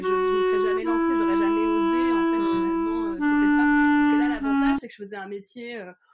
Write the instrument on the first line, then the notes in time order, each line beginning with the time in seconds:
clarinet
0.00 F#4
0.82 E4
3.17 D4
4.38 C#4